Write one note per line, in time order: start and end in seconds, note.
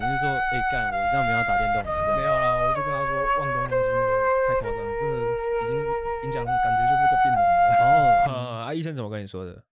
0.00 0.91 F#5
0.91 1.83 F5
1.84 2.75 D#5
2.75 3.67 C#5
3.70 4.62 C5
4.62 6.45 A#4
6.45 7.36 F#5
7.36 8.28 F5